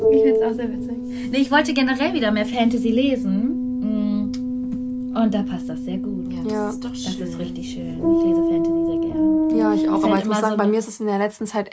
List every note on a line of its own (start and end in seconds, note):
0.00 0.51 A3
0.51 8.01 B3
8.02 9.09 E4
9.10 10.17 D#4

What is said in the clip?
Ich finde es auch sehr witzig. Nee, ich wollte generell wieder mehr Fantasy lesen. Und da passt das sehr gut. Ja, das Ja. ist doch schön. Das ist richtig schön. Ich lese Fantasy sehr gern. Ja, ich auch. Ist Aber halt ich muss sagen, so bei mir ist es in der letzten Zeit